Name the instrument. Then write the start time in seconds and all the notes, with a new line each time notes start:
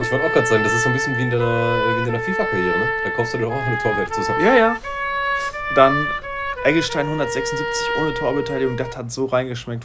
oboe
0.00 A4
1.39 B4
2.08 A4
3.48 G#4
4.09 A4
4.83 C#5
5.52 D5
6.21 C#5
6.55 B4
6.87 A#4